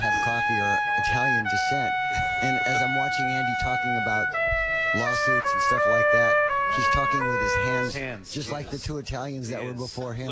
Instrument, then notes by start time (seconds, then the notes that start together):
trumpet
0.00 G#5
1.44 F#5
4.33 E5
5.05 D5
5.43 C#5
5.77 D5
6.49 C#5
7.20 B4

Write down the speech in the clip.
have coffee are Italian descent. And as I'm watching Andy talking about lawsuits and stuff like that, he's talking with his hands, Hands, just like the two Italians that were before him.